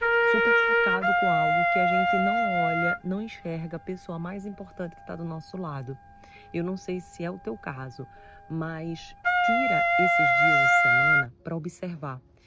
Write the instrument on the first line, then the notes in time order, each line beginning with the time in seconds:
trumpet
0.00 A#4
1.01 F5
2.99 G5
9.24 F5